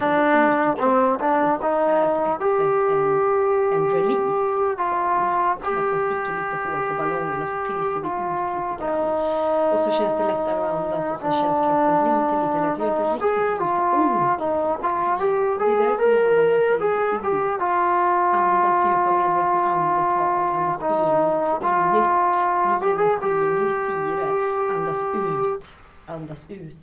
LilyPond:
\new Staff \with { instrumentName = "trombone" } { \time 4/4 \tempo 4 = 75 d'4 c'8 d'8 dis'4 g'4~ | g'2 f'4 g'4~ | g'2 f'4 dis'4~ | dis'2 d'2 |
dis'8 gis'8 f'4 dis'8 f'8 g'8 gis'8 | ais'4 gis'8 g'8 f'2~ | f'2 dis'4 f'4~ | f'8 g'16 gis'16 g'2. | }